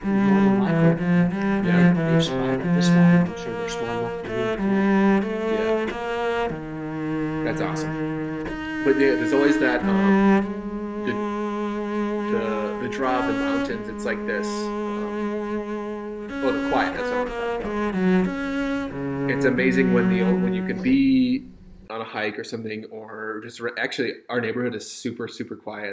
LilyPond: \new Staff \with { instrumentName = "cello" } { \time 4/4 \tempo 4 = 92 g4 e8 f8 g8 f8 e8 c8 | f4 ais4. a8 g4 | a4 ais4 dis2~ | dis4 dis'2 g4 |
gis1 | cis'4 gis2.~ | gis4 cis'4 b8 ais8 gis8 fis8 | cis'4 cis4 fis2 | }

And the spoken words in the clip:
More than likely. I mean, Yeah, they, they've survived this long. I'm sure they're smart enough to do it again. yeah, that's awesome. But yeah, there's always that um, the the the draw of the mountains. It's like this. Um, oh, the quiet. That's what I want to talk about. It's amazing when the when you can be on a hike or something, or just re- actually our neighborhood is super super quiet,